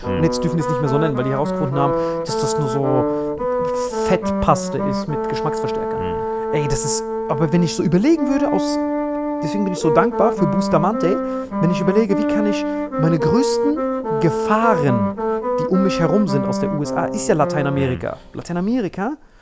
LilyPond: \new Staff \with { instrumentName = "bassoon" } { \time 4/4 \tempo 4 = 107 b,4 b8 a8 gis8 fis8 e4 | a4 d4 b4 a8 g8 | fis8 g8 a2.~ | a2~ a8 d'4.~ |
d'4. ais8 a8 g4 c'8~ | c'8 g4 d'4. c'8 ais8~ | ais8 c'8 a4 b8 g8 a8 b8 | c'4 g4 c4 f4 | }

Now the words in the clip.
Und jetzt dürfen die es nicht mehr so nennen, weil die herausgefunden haben, dass das nur so Fettpaste ist mit Geschmacksverstärkern. Mhm. Ey, das ist, aber wenn ich so überlegen würde, aus deswegen bin ich so dankbar für Bustamante, wenn ich überlege, wie kann ich meine größten Gefahren, die um mich herum sind aus der USA, ist ja Lateinamerika. Mhm. Lateinamerika